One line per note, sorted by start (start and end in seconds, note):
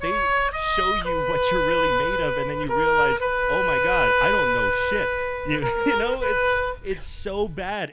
0.00 0.52 C#5
0.52 1.04 D#5
1.04 2.67 B4
2.68 3.20 A#4
3.20 5.61 B4
5.61 6.15 A#4
6.21 6.75 B4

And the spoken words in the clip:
They show you what you're really made of, and then you realize, oh my god, I don't know shit. You you know, it's it's so bad.